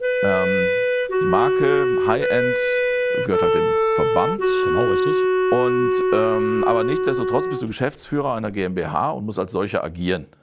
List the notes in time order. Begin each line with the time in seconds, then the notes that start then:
0.00 B4
1.09 F#4
2.18 B4
3.30 A4
4.38 F#4